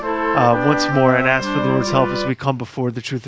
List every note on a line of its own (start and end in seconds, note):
0.00 0.46 A3
0.00 0.48 E4
0.00 0.50 A4
0.00 0.47 C5
0.47 0.90 B3
0.47 0.94 D4
0.47 1.17 G4
0.47 0.92 D5
0.90 1.35 C4
0.90 1.40 C4
0.90 1.39 E5
1.17 1.85 C5
1.38 2.30 G3
1.38 1.64 D4
1.38 2.31 D5
1.64 1.83 E4
1.83 2.28 F4
1.89 2.31 B4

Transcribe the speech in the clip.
uh, once more and ask for the Lord's help as we come before the truth